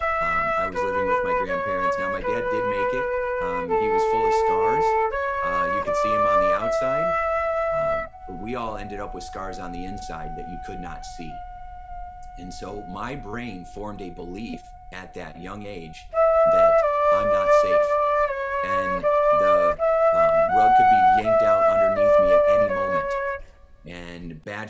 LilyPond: \new Staff \with { instrumentName = "flute" } { \time 4/4 \tempo 4 = 82 e''4 b'4 cis''4 b'4~ | b'4 a'2 cis''4 | d''4 e''2 fis''4~ | fis''1~ |
fis''1~ | fis''2 e''4 d''4~ | d''4 cis''4 d''4 e''4 | fis''4 e''4 d''4 cis''4 | }